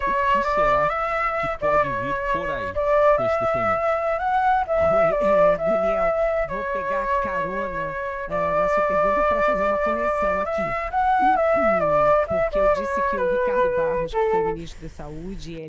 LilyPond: \new Staff \with { instrumentName = "flute" } { \time 4/4 \tempo 4 = 132 cis''4 d''4 e''4. d''8 | cis''2 d''4 e''4~ | e''4~ e''16 fis''4 e''4 d''8.~ | d''16 e''2 cis''4.~ cis''16~ |
cis''2~ cis''16 d''4.~ d''16~ | d''2. e''4 | fis''4 e''4 d''4 e''8 d''8 | cis''4 b'2 a'4 | }